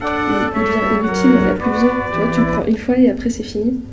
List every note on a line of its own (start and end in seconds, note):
0.00 0.52 D4
0.00 1.05 A4
0.00 0.53 D5
0.00 0.52 F#5
0.52 0.78 A3
0.52 1.57 C#5
0.52 1.02 E5
0.79 1.04 G3
1.02 1.57 F#3
1.02 1.59 A#4
1.02 1.55 F#5
1.57 2.09 B3
1.57 2.11 F#4
1.57 2.62 B4
1.57 2.63 D5
2.11 2.63 E3
2.11 2.36 G4
2.36 2.62 E4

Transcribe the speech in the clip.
il, devient inutile, il n'y en a plus besoin. Tu vois, tu le prends une fois et après c'est fini.